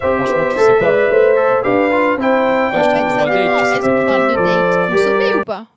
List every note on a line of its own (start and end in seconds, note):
0.00 0.28 C4
0.00 0.56 G4
0.00 0.80 C5
0.00 1.63 E5
0.28 0.55 B3
0.56 0.81 A3
0.56 0.80 A4
0.80 1.09 G#3
0.80 1.35 B4
0.80 1.11 D5
1.09 1.64 A3
1.09 1.63 C5
1.36 1.63 A4
1.63 2.16 D4
1.63 1.90 G4
1.63 2.17 B4
1.63 2.17 F5
1.91 2.18 F4
2.16 2.70 C4
2.16 2.73 E4
2.16 2.69 C5
2.16 3.26 G5
2.69 3.81 B3
2.69 3.28 D4
2.69 3.79 D5
3.26 4.33 G4
3.26 3.80 F5
3.81 4.36 C4
3.81 4.90 C5
3.81 4.36 E5
4.33 4.91 F3
4.33 4.87 A4
4.33 5.43 D5
4.90 5.43 G3
4.90 5.43 G4
4.90 5.43 A#4